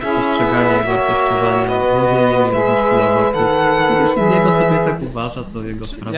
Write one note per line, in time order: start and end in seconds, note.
0.00 0.40 C#4
0.00 0.83 E4
0.00 0.84 G#4
0.00 1.67 E5
0.40 0.82 B3
0.82 1.66 A#3
0.82 2.49 F#4
0.82 1.66 C#5
1.66 2.50 B3
1.66 4.99 B4
1.66 2.51 D#5
2.50 3.33 G#3
2.50 3.32 G#4
2.50 3.33 E5
3.32 4.17 D#3
3.32 4.15 A4
3.32 4.16 F#5
4.15 5.02 E3
4.15 4.98 G#4
4.15 4.99 E5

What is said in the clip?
postrzegania i wartościowania, między innymi również filozofów. Więc jeśli Diego sobie tak uważa, to jego sprawa.